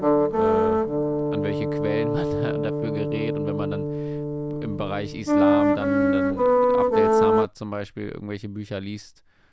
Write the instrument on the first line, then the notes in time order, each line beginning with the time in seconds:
bassoon
0.00 D3
0.32 A3
0.86 D3
5.26 D4
5.78 C#4
6.36 B3
6.90 A3